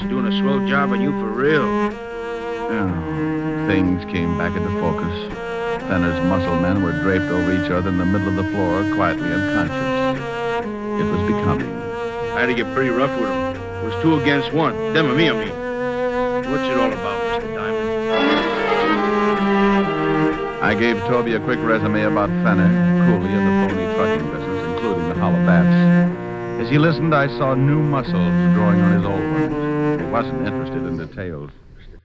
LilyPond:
\new Staff \with { instrumentName = "cello" } { \time 4/4 \tempo 4 = 62 g4. gis8 ais4 dis4 | gis4. ais8 c'4 d'4 | dis'4. d'8 c'8 ais8 gis4 | ais4 c'4 ais4 a4 |
b4 c'8 ais8 a4 ais8 gis8 | g8 dis8 ais4 dis4 f4 | g8 a8 ais4 f4 ais,4~ | ais,4 f4 dis8 d8 c4 | }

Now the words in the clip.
are doing a swell job on you for real. Oh, things came back into focus. Fenner's muscle men were draped over each other in the middle of the floor, quietly unconscious. It was becoming. I had to get pretty rough with them. It was two against one. Them and me, I mean. What's it all about, Mr. Diamond? I gave Toby a quick resume about Fenner, Cooley, and the phony trucking business, including the hollow bats. As he listened, I saw new muscles growing on his old ones. He wasn't interested in details. Mr.